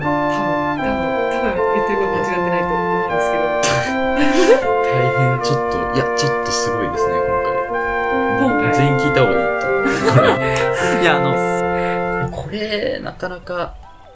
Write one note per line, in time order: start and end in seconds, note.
0.00 0.79 D4
0.00 0.77 F4
0.00 0.78 D5
0.00 0.77 A5
0.77 1.14 C4
0.77 1.54 E4
0.77 1.91 C5
0.77 1.54 G5
1.14 1.52 A#3
1.55 1.93 A3
1.55 3.84 F4
1.55 3.09 A5
1.91 2.30 G3
1.91 2.30 A#4
2.30 3.07 F3
2.30 2.69 C5
2.74 3.10 A4
3.09 3.85 A#3
3.09 3.85 D5
3.09 4.61 G5
3.84 4.62 C4
3.84 4.61 E4
3.84 5.39 C5
4.61 5.39 A3
4.61 9.24 F4
4.61 5.38 F5
5.39 6.92 A#3
5.39 6.93 A#4
5.39 6.93 D5
6.92 7.68 A3
6.92 7.71 C5
7.68 8.06 A#3
7.68 8.47 A#4
7.68 8.47 G5
8.11 8.47 C4
8.47 8.86 D4
8.47 9.23 A4
8.47 9.99 F5
8.87 9.25 C4
9.23 9.65 A#3
9.23 10.40 G4
9.23 9.61 D5
9.61 9.99 G3
9.61 9.79 C5
9.79 9.99 A#4
9.99 10.35 C4
9.99 12.31 C5
9.99 10.76 E5
10.35 10.73 C3
10.35 10.58 A4
10.58 10.77 A#4
10.76 12.34 F3
10.76 12.31 A4
10.76 12.30 F5